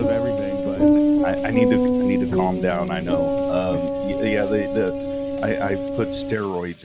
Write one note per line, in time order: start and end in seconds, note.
0.00 0.77 C#4
0.79 1.16 D4
1.16 1.53 C#4
1.53 2.30 B3
2.30 3.07 F#3
3.09 6.34 C#4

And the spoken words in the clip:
of everything, but I, I need to, I need to calm down. I know. Um, yeah, the the, I, I put steroids